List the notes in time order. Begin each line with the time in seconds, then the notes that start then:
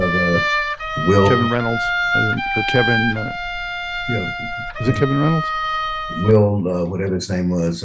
0.00 D5
0.79 D#5
1.58 F5
2.36 G5
3.15 F5
4.74 D#5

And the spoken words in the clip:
uh, the Will Kevin Reynolds, I think, or Kevin. Uh, yeah, is it Kevin Reynolds? Will, uh, whatever his name was.